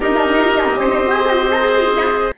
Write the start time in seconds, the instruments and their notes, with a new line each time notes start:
0.00 bassoon D#4, clarinet G4, oboe A#4, flute D#5
0.77 bassoon C4, oboe C5
1.59 clarinet G#4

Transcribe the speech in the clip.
citas médicas. Pues recuerdo en una cita